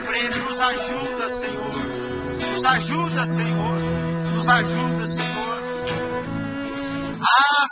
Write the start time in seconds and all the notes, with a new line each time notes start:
0.00 B3
1.79 B2
2.67 E3
5.34 B3
6.24 C#4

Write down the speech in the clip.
prêmio. Nos ajuda, Senhor. Nos ajuda, Senhor. Nos ajuda, Senhor. Ah,